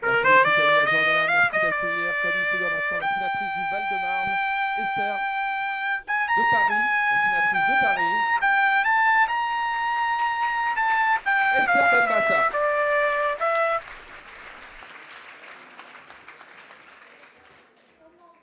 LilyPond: \new Staff \with { instrumentName = "trumpet" } { \time 4/4 \tempo 4 = 139 ais'8 c''8 d''4 dis''4 f''8 dis''8 | d''2. g''4~ | g''1~ | g''2 gis''8 ais''4 gis''8~ |
gis''4. g''4 ais''4 g''8~ | g''8 a''4 ais''2~ ais''8~ | ais''4 a''4 g''4 f''4 | e''4 d''2 e''4 | }